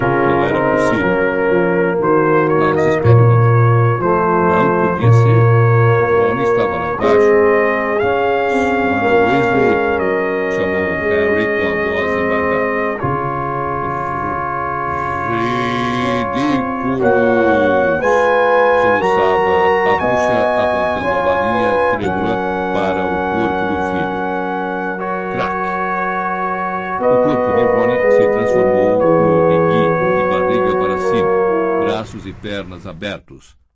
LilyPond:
<<
  \new Staff \with { instrumentName = "trumpet" } { \time 4/4 \tempo 4 = 60 ais'2 c''8 cis''16 dis''16 cis''4 | c''4 cis''2 dis''4 | f''2 dis''2~ | dis''4 cis''2.~ |
cis''4 fis''4 gis''4 ais''4 | gis''2 fis''2~ | fis''4 cis''2 dis''4~ | dis''4 cis''2. | }
  \new Staff \with { instrumentName = "horn" } { \time 4/4 f'8 dis'8 cis'4 fis'4 f'4~ | f'2. gis'4~ | gis'4 ais'2 gis'4~ | gis'1~ |
gis'4 cis''4 b'4 ais'4 | dis''4 cis''8 b'8 ais'2~ | ais'2. b'4~ | b'8 fis'8 gis'4 fis'4. e'8 | }
  \new Staff \with { instrumentName = "trombone" } { \time 4/4 cis'8 c'8 ais2. | a4 ais2 c'4 | cis'1 | c'4 f'2.~ |
f'4 fis'4 f'4 fis'4~ | fis'4 f'4 cis'2~ | cis'4 fis'2. | b2. ais4 | }
  \new Staff \with { instrumentName = "tuba" } { \time 4/4 cis4 fis8 f8 dis4 ais,4 | f4 ais,4 ais4 gis4 | cis'8 c'8 ais8 gis8 fis4 gis4~ | gis4 cis2. |
cis'8 c'8 ais4 gis4 fis4 | b4 cis'4 fis2~ | fis2. b8 ais8 | gis8 fis8 e4 fis2 | }
>>